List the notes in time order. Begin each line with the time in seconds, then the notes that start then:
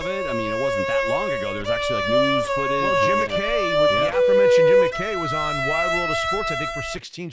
0.00 C#5
1.64 D5
2.46 C#5
3.29 D5
4.12 B4
4.92 E5